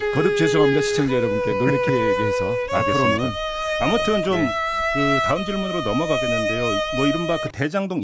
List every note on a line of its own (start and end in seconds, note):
0.00 1.07 G#4
1.07 2.68 B4
2.68 3.19 C#5
3.19 4.26 D#5
4.31 5.35 E5
5.35 7.49 D#5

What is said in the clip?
거듭 죄송합니다, 시청자 여러분께 놀래게 해서 앞으로는 아무튼 좀그 네. 그 다음 질문으로 넘어가겠는데요. 뭐 이른바 그 대장동